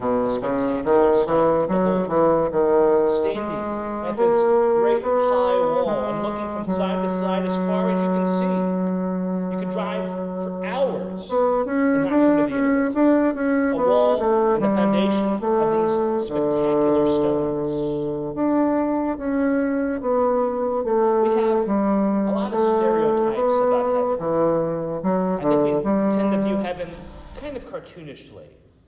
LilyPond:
\new Staff \with { instrumentName = "bassoon" } { \time 4/4 \tempo 4 = 72 b,8 cis8 dis8 e8 fis8 e8 dis4 | gis4 ais4 b4 gis4 | fis1~ | fis4. b8 cis'8 d'8 cis'8 d'8 |
cis'8 b8 a8 g4 a4 d8~ | d2 d'4 cis'4 | b4 a4 g4 a4 | b4 e4 fis8 d8 g4 | }